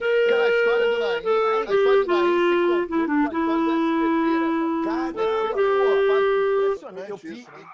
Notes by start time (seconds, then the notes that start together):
0.00 A#4
1.23 A4
1.68 G4
2.05 F4
2.88 E4
3.07 D4
3.31 E4
5.14 A4
5.55 G4